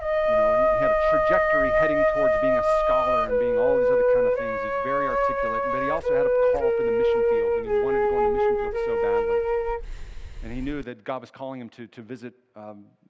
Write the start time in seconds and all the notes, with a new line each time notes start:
0.00 D#5
3.28 B4
4.35 C#5
6.02 B4
6.59 A#4
7.65 G#4
8.73 A#4